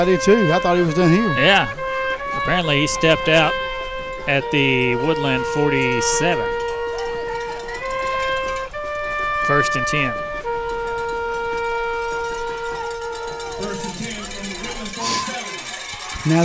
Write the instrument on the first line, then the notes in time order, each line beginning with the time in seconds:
oboe
0.00 C5
0.87 C#5
1.77 C5
2.18 C#5
2.62 C5
4.38 A#4
7.80 C5
8.72 D5
10.43 A#4